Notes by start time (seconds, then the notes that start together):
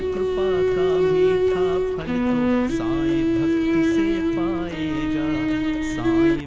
0.00 F#4
2.06 B3
2.69 E4
4.72 D#4
6.03 E4